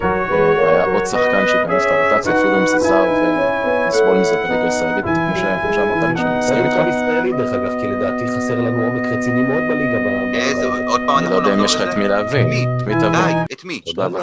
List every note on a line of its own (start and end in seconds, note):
0.00 0.30 F#3
0.00 1.37 F#4
0.00 0.28 A#4
0.00 1.12 C#5
0.29 0.57 G#3
0.29 0.56 B4
0.56 0.84 A#3
0.56 0.84 C#5
0.84 1.12 F#3
0.84 1.12 A#4
1.12 1.68 B3
1.12 1.39 B4
1.12 1.68 D#5
1.37 1.66 B4
1.37 1.67 D#5
1.68 2.24 C#4
1.68 2.24 G#4
1.68 2.23 C#5
1.68 2.24 E5
2.23 2.80 D#4
2.23 2.81 F#4
2.23 3.35 B4
2.23 2.81 F#5
2.81 4.48 E4
2.81 3.08 E4
2.81 3.92 G#5
3.08 3.35 D#4
3.35 3.63 C#4
3.35 4.45 C#5
3.63 3.91 B3
3.91 4.48 A3
3.91 5.04 F#5
4.45 5.04 B3
4.45 5.02 D#4
4.45 13.42 B4
5.02 5.33 E3
5.02 6.14 E4
5.02 6.15 G#5
5.34 5.62 F#3
5.62 5.90 G#3
5.91 6.17 E3
6.15 12.33 B3
6.15 7.26 D#4
6.15 7.27 F#5
7.26 12.87 F#4
7.26 12.90 D#5
12.36 12.90 B2
12.88 13.46 E3
12.88 13.16 E4
12.88 13.46 G#5
13.21 13.46 D#4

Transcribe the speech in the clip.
אה, והיה עוד שחקן שייכנס לרוטציה, אפילו אם זה זר ונסבול מזה בליגה הישראלית, כמו, ש, כמו שאמרת אמיר, שאני מסכים איתך. כל ישראלי, דרך אגב, כי לדעתי חסר לנו עומק רציני מאוד בליגה. ב- ב- איזה, ב- עוד פעם אני אנחנו לא יודע אם נחזור יש לך לזה? את מי להביא, מי? את מי תביא. די, את מי?